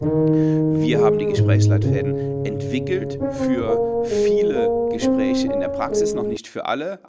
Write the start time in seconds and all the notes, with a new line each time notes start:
0.01 D#3
0.91 G#3
1.35 G#2
1.83 C#3
3.20 C#4
3.38 C4
3.67 A#3
4.09 G#3
4.54 A#3
5.01 C4
5.46 C#4
5.90 G#3